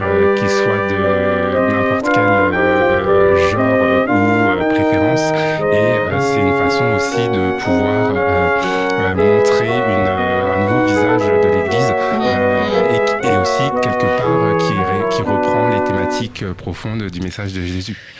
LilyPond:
<<
  \new Staff \with { instrumentName = "trumpet" } { \time 4/4 \tempo 4 = 118 d''2. dis''4 | f''4 g''4 d''4 dis''4 | f''4 g''2 dis''4 | f''2 fis''2 |
f''4 fis''4 e''2 | dis''8 e''8 fis''4 e''2 | dis''4 e''4 fis''8 e''8 dis''4 | cis''2 b'2 | }
  \new Staff \with { instrumentName = "horn" } { \time 4/4 b'2 d''4 c''4 | b'4 c''4 b'4 c''4 | ais'2. c''4 | gis'2 fis'4 gis'4~ |
gis'4 ais'4 b'4 cis''4 | b'2. cis''4 | b'2 cis''4 b'4~ | b'4 ais'4 fis'2 | }
  \new Staff \with { instrumentName = "trombone" } { \time 4/4 g'1 | f'4 g'2. | f'4 dis'2. | cis'2. dis'4 |
cis'2 gis'4 fis'4~ | fis'4. gis'16 a'16 gis'4 fis'4~ | fis'4 gis'4 fis'2 | gis'4 fis'8 e'8 d'2 | }
  \new Staff \with { instrumentName = "tuba" } { \time 4/4 g2 b4 c'4 | d'4 dis'8 f'8 g'4 c'4 | d'4 dis'4 dis4 gis4 | cis4 cis'4 ais4 c'4 |
cis'4 fis4 gis4 ais4 | b8 cis'8 dis'4 gis4 ais4 | b4 ais8 gis8 ais4 b4 | e4 fis4 b2 | }
>>